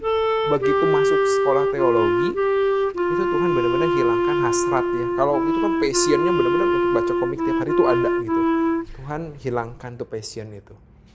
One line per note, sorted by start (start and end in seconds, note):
0.00 0.59 A4
0.59 1.75 G4
1.75 2.33 F4
2.33 2.92 G4
2.94 5.29 F4
5.29 5.88 E4
5.90 7.34 F4
7.34 7.64 E4
7.65 8.24 F4
8.24 8.83 E4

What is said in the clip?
begitu masuk sekolah teologi itu Tuhan benar-benar hilangkan hasrat ya. Kalau itu kan passionnya benar-benar untuk baca komik tiap hari itu ada gitu. Tuhan hilangkan tuh passion itu.